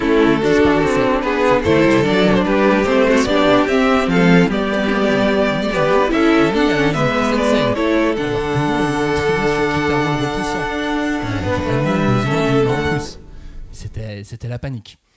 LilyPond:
<<
  \new Staff \with { instrumentName = "violin" } { \time 4/4 \tempo 4 = 147 a'2. b'4 | c''4 d''8. c''16 b'4 c''4 | d''4 e''4 f''4 d''4~ | d''2. e''4 |
fis''4 e''4 d''4 cis''4 | fis''1~ | fis''1~ | fis''4 e''2 fis''4 | }
  \new Staff \with { instrumentName = "violin" } { \time 4/4 e'4 fis'2 gis'4 | a'2 g'4. fis'8 | g'2 a'4 g'4~ | g'2 b'4 a'4~ |
a'4 b'2 a'4~ | a'1~ | a'1 | b'2 a'2 | }
  \new Staff \with { instrumentName = "viola" } { \time 4/4 cis'4 d'2. | e'4 d'2 c'4 | d'4 c'2 b4~ | b2 g'4 e'4 |
d'8 cis'8 b2 e'4 | d'1~ | d'1~ | d'2 cis'4 a4 | }
  \new Staff \with { instrumentName = "cello" } { \time 4/4 a4 d'4 c'4 b4 | a8 g8 fis4 g4 a4 | b4 c'4 f4 g4~ | g2 b4 cis'4 |
d'4 gis2 a4 | d1~ | d2 d'4. cis'8 | b8 a8 g4 a4 d4 | }
>>